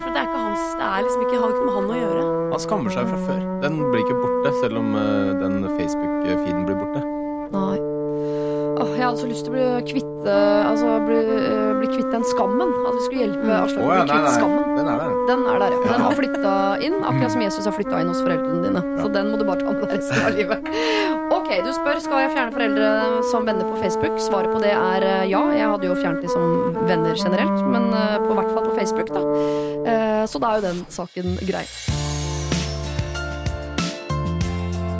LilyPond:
\new Staff \with { instrumentName = "bassoon" } { \time 4/4 \tempo 4 = 64 e'4 b4 e4 fis4 | b4 cis'4 d'2 | d2. d'4 | c'4 b4 cis'4 d'4 |
b4 cis'4 dis'4 c'4 | cis'2 dis'4 e'8 dis'8 | cis'8 b8 a2 d'8 cis'8 | b8 a8 g4 a4 d4 | }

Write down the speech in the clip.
For det er ikke hans, det er liksom ikke, har ikke noe med han å gjøre. Han skammer seg fra før. Den blir ikke borte, selv om uh, den Facebook-feeden blir borte. Nei. Åh, jeg hadde så lyst til å bli kvitt, eh, altså, bli, uh, bli kvitt den skammen. At vi skulle hjelpe Aslak Å, å bli nei, kvitt nei. skammen. Den er der. Den er der, ja. Den har flytta inn, akkurat som Jesus har flytta inn hos foreldrene dine. Så den må du bare ta med deg resten av livet. Ok, du spør skal jeg fjerne foreldre som venner på Facebook. Svaret på det er eh, ja. Jeg hadde jo fjernet de som venner generelt, men på hvert fall på Facebook, da. Uh, Så da er jo den saken grei.